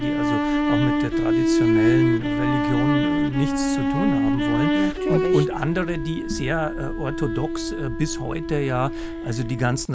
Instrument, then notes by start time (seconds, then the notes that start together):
viola
0.00 D4
1.11 E4
2.22 D4
3.32 C#4
4.37 D4
4.96 F#4
5.50 E4